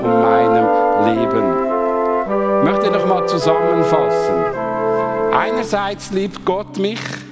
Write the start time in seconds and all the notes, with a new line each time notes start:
0.00 A3 C4 A4 F5
0.58 B3 D4
1.12 C4 E4 G4 E5
1.68 F4 A4
2.25 G3 G4 B4 D5
2.82 F3
3.38 E3 G#4 E5
4.51 A3 E4 A4 C5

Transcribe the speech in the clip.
und meinem Leben. Ich möchte noch mal zusammenfassen. Einerseits liebt Gott mich